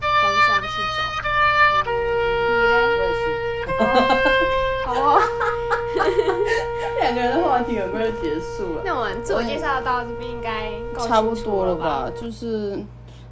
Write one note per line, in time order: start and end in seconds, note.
0.01 0.61 D5
0.61 1.22 D#5
1.23 1.84 D5
1.85 3.67 A#4
3.67 4.88 C5
4.88 12.23 A#4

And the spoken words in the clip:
方向去走。哦、你嘞？我也是。哦，好哦。两个人的话题很快就结束了。那我们自我介绍到这边应该差不多了吧？就是